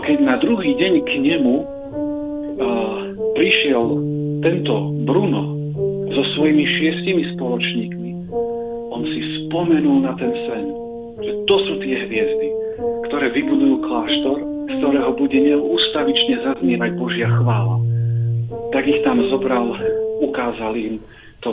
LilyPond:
\new Staff \with { instrumentName = "tuba" } { \time 4/4 \tempo 4 = 94 d'8 cis'8 b4 cis'4 d'4 | g4 a4 d2~ | d4 g4 f2~ | f4 ais4 dis4 f4 |
ais4. gis8 g4 a4 | ais4 dis'4 d'4 c'8 ais8 | a4 ais4 f4 ais,4~ | ais,4 ais8 a8 g4 a4 | }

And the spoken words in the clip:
keď na druhý deň k nemu uh, prišiel tento Bruno so svojimi šiestimi spoločníkmi, on si spomenul na ten sen, že to sú tie hviezdy, ktoré vybudujú kláštor, z ktorého bude neústavične zaznievať Božia chvála. Tak ich tam zobral, ukázal im to